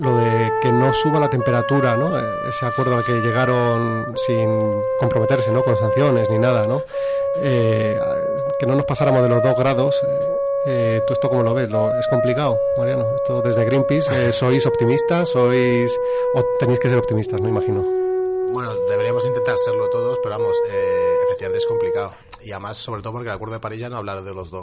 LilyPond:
\new Staff \with { instrumentName = "horn" } { \time 4/4 \tempo 4 = 87 a'2 cis''4 d''4~ | d''2 c''2~ | c''2 cis''2~ | cis''4 dis''4 cis''2~ |
cis''4 dis''4 cis''2~ | cis''4 ais'4 b'2~ | b'4 fis'2 b'4~ | b'4. ais'8 b'4 ais'4 | }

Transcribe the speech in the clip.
lo de que no suba la temperatura, ¿no? Eh, ese acuerdo al que llegaron sin comprometerse, ¿no? Con sanciones ni nada, ¿no? Eh, que no nos pasáramos de los dos grados. ¿Tú esto cómo lo ves? ¿Lo, ¿Es complicado, Mariano? Esto desde Greenpeace, ¿sois optimistas? ¿Sois... o tenéis que ser optimistas, no imagino? Bueno, deberíamos intentar serlo todos, pero vamos, eh, efectivamente es complicado. Y además, sobre todo porque el Acuerdo de París ya no habla de los dos